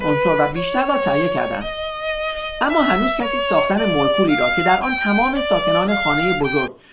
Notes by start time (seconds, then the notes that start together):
0.00 B4
0.55 C#5
1.60 D#5
2.69 E5
3.21 C#5
3.77 D5
4.27 F5
4.81 G5
5.35 D5
5.88 F5
6.44 G5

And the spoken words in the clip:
عنصر و بیشتر را تهیه کردند اما هنوز کسی ساختن مولکولی را که در آن تمام ساکنان خانه بزرگ